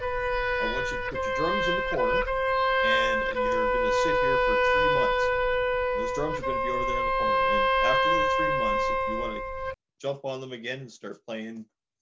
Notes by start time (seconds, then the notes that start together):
0.00 B4
1.13 C5
1.96 B4
2.26 C5
3.34 B4
6.41 C5